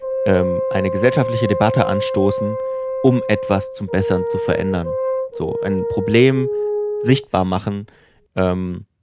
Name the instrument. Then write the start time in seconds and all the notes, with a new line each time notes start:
horn
0.00 C5
3.87 A#4
4.82 C5
5.32 A#4
6.28 G#4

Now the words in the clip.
ähm, eine gesellschaftliche Debatte anstoßen, um etwas zum Besseren zu verändern. So, ein Problem sichtbar machen ähm,